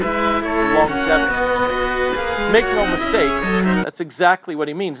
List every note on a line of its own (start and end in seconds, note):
0.00 0.42 G#3
0.00 0.86 E4
0.00 0.43 B4
0.00 0.43 E5
0.42 0.84 A3
0.42 0.87 A4
0.42 0.85 C#5
0.86 1.30 A#3
0.86 1.28 C#4
0.86 1.70 F#4
0.86 1.30 F#5
1.28 1.70 B3
1.28 2.15 B3
1.28 2.15 D#5
1.70 2.12 F#4
1.70 2.55 B4
2.14 2.36 A#3
2.14 2.57 G#4
2.14 2.57 F5
2.36 2.57 G#3
2.57 2.79 A#3
2.57 2.80 F#4
2.57 2.77 C#5
2.57 2.99 F#5
2.77 3.00 C4
2.77 2.97 D#4
2.77 3.20 D#5
2.97 3.42 C#4
2.97 3.19 E4
2.97 3.41 E5
3.20 3.42 G#4
3.20 3.63 C#5
3.41 3.84 F#3
3.41 3.63 A4
3.41 3.62 D#5
3.63 3.84 D#4
3.63 3.75 C5
3.63 3.74 E5
3.75 3.84 A#4
3.75 3.84 F#5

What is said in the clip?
longevity. Make no mistake, that's exactly what he means.